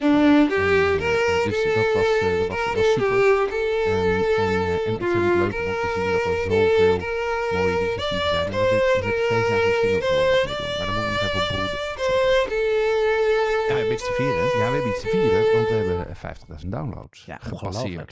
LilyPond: \new Staff \with { instrumentName = "violin" } { \time 4/4 \tempo 4 = 120 d'4 g'4 ais'4 a'4~ | a'4 ais'8 a'8 g'4 a'4~ | a'2 f'4 ais'4~ | ais'4 a'4 ais'2 |
d''4 c''4 ais'2 | c''4 d''2. | c''4 a'2. | b'2 a'2 | }